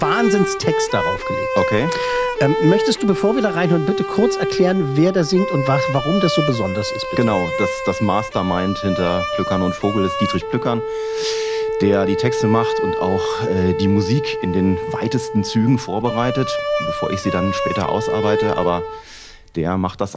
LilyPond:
\new Staff \with { instrumentName = "violin" } { \time 4/4 \tempo 4 = 101 g'4 a'8 b'8 c''4 b'4 | a'4 g'2.~ | g'4 c''4 d''4 c''4~ | c''2 d''2~ |
d''8 cis''4 a'2~ a'8~ | a'1~ | a'2. d''4~ | d''4 cis''4 a'2 | }